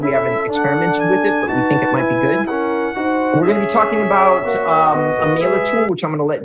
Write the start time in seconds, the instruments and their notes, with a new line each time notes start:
0.00 tuba C#4, trombone E4, horn A4, trumpet E5
0.47 tuba D4, trombone D4
0.54 trumpet F#5
0.99 trumpet G#5
1.47 tuba D#4, trombone F#4, horn B4, trumpet A5
1.96 trombone E4, tuba E4, trumpet G#5
2.45 trombone C#4, horn A#4, trumpet F#5
2.94 tuba D#4, trombone F#4, horn C5
3.42 tuba C#4, trombone G#4, horn C#5, trumpet E5
4.44 tuba A#3, trombone F#4
4.91 tuba B3, horn B4, trumpet D#5
5.18 tuba A#3
5.40 tuba G#3, trombone G#4, trumpet E5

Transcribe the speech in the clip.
We haven't experimented with it, but we think it might be good. We're going to be talking about um, a mailer tool, which I'm going to let